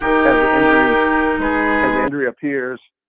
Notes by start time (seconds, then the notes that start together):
0.00 D#3 D#4 G4 A#4
1.38 G#3 G#4 B4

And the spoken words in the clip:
as the injury as the injury appears,